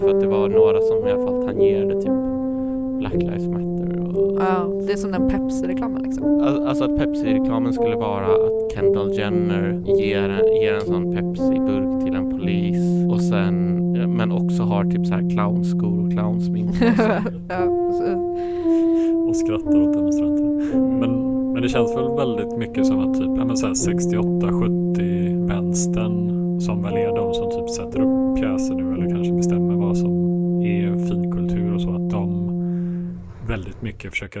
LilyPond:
\new Staff \with { instrumentName = "tuba" } { \time 4/4 \tempo 4 = 58 g8 a8 b8 g8 c'4 f4 | g4 c'4 d'4 c'8 ais8 | a8 g8 f8 g8 a8 f8 c'4 | f1~ |
f4 f'4 e'4 d'4 | c'4 ais4 c'4 f4~ | f2 ais4 c'4 | f1 | }